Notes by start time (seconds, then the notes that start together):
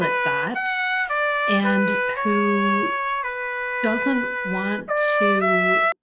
0.00 B4
0.54 F#5
1.08 D5
1.63 B4
2.15 C#5
3.23 B4
4.88 D5
5.41 E5